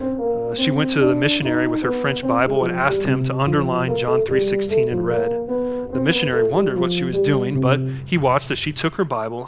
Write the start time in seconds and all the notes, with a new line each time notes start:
0.00 C4
0.18 A#3
0.58 C4
1.00 D4
1.44 D#4
1.82 B3
2.22 C4
2.46 G#3
2.60 F3
2.88 G3
3.04 C3
3.46 F3
3.88 A#3
4.06 A3
4.29 G3
4.69 A3
4.91 F3
5.07 A#3
5.48 B3
5.91 C4
6.10 B3
6.32 A3
6.54 G3
6.74 F3
7.12 G3
7.54 C3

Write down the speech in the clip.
Uh, she went to the missionary with her French Bible and asked him to underline John 3:16 in red. The missionary wondered what she was doing, but he watched as she took her Bible,